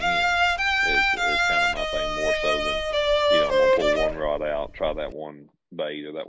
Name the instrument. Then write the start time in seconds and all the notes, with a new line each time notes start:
violin
0.00 F5
0.57 G5
1.16 F5
1.76 D#5
2.93 D5
3.49 C5
3.80 D5
3.95 D#5